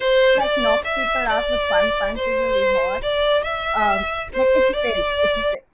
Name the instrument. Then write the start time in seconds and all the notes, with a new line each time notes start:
violin
0.00 C5
0.39 D5
0.84 E5
1.29 D5
2.15 C5
3.02 D5
3.43 E5
4.33 C5
4.73 D5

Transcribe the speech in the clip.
like knocks people out with one punch is really hot. Um, like it just is. It just is.